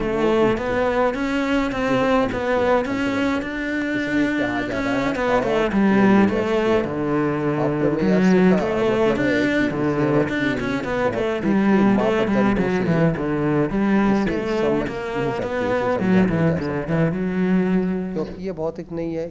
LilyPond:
\new Staff \with { instrumentName = "cello" } { \time 4/4 \tempo 4 = 105 a4 b4 cis'4 c'4 | b4 cis'4 d'2~ | d'16 cis'8. b8 a8 g4 a4 | d2 fis4 a4 |
d'4 d4 d'8 cis'8 b8 a8 | g4 a8 g8 fis8 e8 d4 | g4 a4 ais4 b4 | fis8 e8 d8 e8 fis2 | }